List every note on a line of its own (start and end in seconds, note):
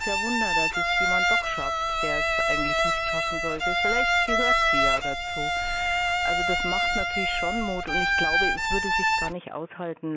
0.00 0.71 A5
0.73 1.43 F5
1.43 3.57 E5
3.59 4.27 F5
4.27 4.98 E5
5.01 7.86 F5
7.87 8.57 G5
8.57 9.28 A5